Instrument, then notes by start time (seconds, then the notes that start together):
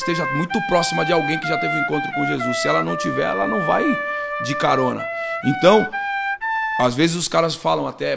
trumpet
0.00 C5
0.49 G5
1.42 F5
1.92 G5
2.12 F5
2.39 E5
2.88 D5
4.98 E5
5.42 F#5
5.91 G5
6.40 A5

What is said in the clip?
esteja muito próxima de alguém que já teve um encontro com Jesus, se ela não tiver, ela não vai de carona. Então, às vezes os caras falam até,